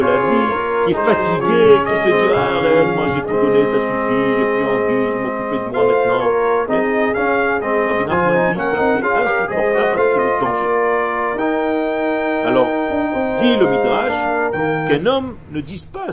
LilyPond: <<
  \new Staff \with { instrumentName = "trumpet" } { \time 4/4 \tempo 4 = 128 cis''2 c''4 cis''4 | dis''4 f''2 dis''4~ | dis''1~ | dis''16 f''4 cis''4 dis''4 f''8.~ |
f''16 dis''4 gis''4 fis''4 f''8.~ | f''16 dis''4 f''8 dis''8 d''4.~ d''16~ | d''16 g''2.~ g''8.~ | g''4 f''2 g''4 | }
  \new Staff \with { instrumentName = "horn" } { \time 4/4 gis'4 ais'4 gis'2~ | gis'1~ | gis'1~ | gis'16 c''4 ais'4 gis'4.~ gis'16~ |
gis'4~ gis'16 c''4 ais'4 gis'8 ais'16~ | ais'16 c''2 ais'4.~ ais'16~ | ais'1 | c''2 ais'2 | }
  \new Staff \with { instrumentName = "trombone" } { \time 4/4 f'2 dis'4 cis'4~ | cis'8 c'8 cis'2 c'4~ | c'1~ | c'16 f'2 dis'4 cis'8.~ |
cis'16 c'4 f'8 dis'8 cis'8 dis'8 f'8 g'16~ | g'16 gis'8 fis'8 f'2~ f'8.~ | f'16 dis'2.~ dis'8.~ | dis'2 d'4 ais4 | }
  \new Staff \with { instrumentName = "tuba" } { \time 4/4 cis'8 c'8 ais4 gis8 fis8 f8 cis8 | gis4 cis8 dis8 f8 cis8 gis4~ | gis1~ | gis16 a4 ais4 c'4 cis'8.~ |
cis'16 gis4 f4 ais8 c'8 cis'8.~ | cis'16 gis4 a4 ais4.~ ais16~ | ais16 dis'2.~ dis'16 d'8 | c'8 ais8 gis4 ais4 dis4 | }
>>